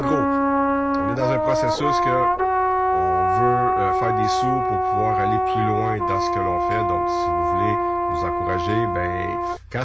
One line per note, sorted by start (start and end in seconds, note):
0.00 1.18 C#4
1.18 1.78 D#4
1.78 2.38 F4
2.38 5.98 F#4
5.98 9.57 F4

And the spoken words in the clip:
gros, on est dans un processus que on veut euh, faire des sous pour pouvoir aller plus loin dans ce que l'on fait. Donc, si vous voulez nous encourager, ben, quand